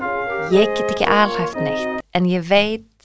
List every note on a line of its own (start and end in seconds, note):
0.00 0.48 C#4
0.00 0.25 F4
0.00 0.26 G#4
0.00 0.50 F5
0.26 0.54 G4
0.26 0.51 A#4
0.48 0.98 G#3
0.48 1.04 G#4
0.48 1.02 C5
0.48 1.00 D#5
1.03 1.54 A#3
1.03 1.53 F4
1.03 1.53 A#4
1.03 1.53 C#5
1.53 2.01 C4
1.53 2.01 D#4
1.53 1.76 G#4
1.53 2.01 D#5
1.76 2.01 F#4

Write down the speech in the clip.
ég get ekki alhæft neitt en ég veit